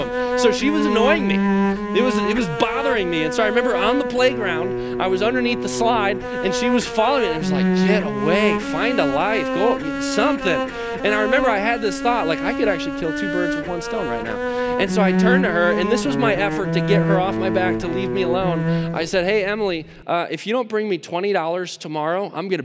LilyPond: \new Staff \with { instrumentName = "cello" } { \time 4/4 \tempo 4 = 101 b4 gis4 g4 gis4 | ais4 b2 b,4~ | b,2~ b,8 b4 ais8~ | ais8 fis4 gis4 cis'4 c'8~ |
c'8 cis'4 c'8 ais8 c'4 cis'8~ | cis'2 d'4 ais4 | b4 fis4 gis4 cis8 dis8 | e4 a,4 b,4 e4 | }